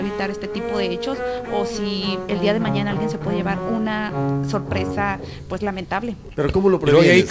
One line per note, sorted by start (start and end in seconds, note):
0.00 0.55 G#3
0.55 1.14 A#3
1.15 1.45 B3
1.46 1.74 A#3
1.74 2.03 G#3
2.04 2.32 F#3
2.32 2.61 F3
2.62 2.91 C#3
2.93 3.23 D#3
3.24 3.53 F3
3.53 4.11 F#3
4.11 4.67 C#3
4.67 5.26 F#2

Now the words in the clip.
evitar este tipo de hechos, o si el día de mañana alguien se puede llevar una sorpresa pues lamentable. Pero ¿cómo lo Pero hoy hay previenes?